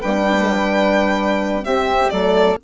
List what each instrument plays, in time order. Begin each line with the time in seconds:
0.00 bassoon G3, horn D4, flute B4, violin G5
1.64 bassoon C4, horn C4, flute G4, violin E5
2.09 bassoon F#3, horn A3, flute A4, violin D5